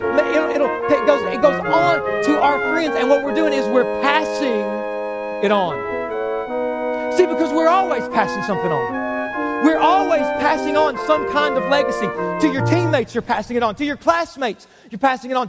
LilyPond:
<<
  \new Staff \with { instrumentName = "trumpet" } { \time 4/4 \tempo 4 = 148 ais'4. c''8 cis''4. dis''8 | f''4 dis''4 f''4 g''4 | gis''1~ | gis''2 e''4 fis''4~ |
fis''1 | gis''4 ais''4 gis''2 | g''2. c''4 | f''8 dis''8 d''4 c''4 ais'4 | }
  \new Staff \with { instrumentName = "horn" } { \time 4/4 f'2 ais'4. c''8 | cis''4 c''8 ais'8 gis'4 ais'4 | c''1~ | c''2 gis'4 cis''4 |
b'1~ | b'4 ais'4 dis''4 ais'4~ | ais'4 d''4 g'4 a'8 ais'8 | c''4. ais'4 a'8 f'4 | }
  \new Staff \with { instrumentName = "trombone" } { \time 4/4 cis'4. dis'8 f'4 fis'4 | gis'4. fis'8 f'8 dis'8 cis'4 | dis'1~ | dis'2 e'2 |
dis'1 | f'4 fis'2 f'4 | dis'4 d'4 dis'4 f'4~ | f'2 dis'4 d'4 | }
  \new Staff \with { instrumentName = "tuba" } { \time 4/4 ais2~ ais8 gis8 fis8 f8 | dis8 cis8 gis4 cis'8 c'8 ais4 | gis1~ | gis2 cis'8 b8 a4 |
b1~ | b4 ais4 c'4 d'4 | dis'8 d'8 c'8 b8 c'8 ais8 a8 g8 | a8 f8 ais4 f4 ais,4 | }
>>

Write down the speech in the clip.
It'll, it'll, it, goes, it goes on to our friends. And what we're doing is we're passing it on. See, because we're always passing something on. We're always passing on some kind of legacy. To your teammates, you're passing it on. To your classmates, you're passing it on.